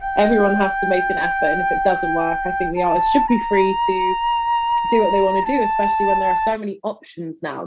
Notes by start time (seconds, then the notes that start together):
0.00 G5
2.75 A5
3.28 A#5
5.45 A5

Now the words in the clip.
Everyone has to make an effort. And if it doesn't work, I think the artist should be free to do what they want to do, especially when there are so many options now.